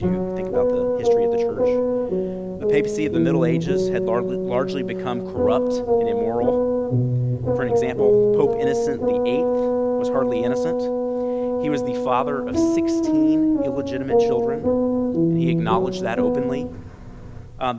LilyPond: \new Staff \with { instrumentName = "tuba" } { \time 4/4 \tempo 4 = 115 fis4 b4 ais4 b4 | fis4 gis4 e4 fis4~ | fis2~ fis16 b4 ais8.~ | ais16 b4 b,4 b8 ais8 gis8.~ |
gis16 ais4 b2~ b8.~ | b1 | e'4 dis'4 cis'4 ais4 | b4 e4 fis4 b4 | }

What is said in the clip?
you think about the history of the church. The papacy of the Middle Ages had largely become corrupt and immoral. For an example, Pope Innocent VIII was hardly innocent. He was the father of 16 illegitimate children, and he acknowledged that openly. Um,